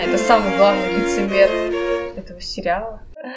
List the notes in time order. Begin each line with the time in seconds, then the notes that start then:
0.00 A3 F4 C5 F5
0.23 D#4
0.42 A#3 C#4 A#4
0.63 C4 D#4
0.86 C#4 F4
1.27 A3 F#4 C5 D#5
1.49 F4
1.69 A#3 A#4 C#5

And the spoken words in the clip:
Это самый главный лицемер этого сериала.